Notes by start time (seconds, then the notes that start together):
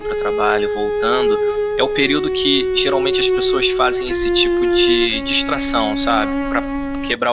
0.00 G#4
2.02 F#4
4.08 F4
5.10 C#4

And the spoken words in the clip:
para trabalho, voltando, é o período que geralmente as pessoas fazem esse tipo de distração, sabe? Para quebrar